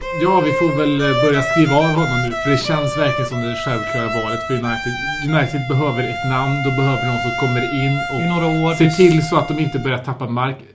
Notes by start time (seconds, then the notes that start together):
0.01 C5
0.99 D5
1.33 E5
1.65 F5
1.80 G5
1.97 F5
2.30 E5
2.64 D5
3.31 E5
4.62 G5
5.27 F5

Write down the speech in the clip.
Ja, vi får väl eh, börja skriva av honom nu, för det känns verkligen som det självklara valet för United. United behöver ett namn, då behöver någon som kommer in och år. ser till så att de inte börjar tappa mark.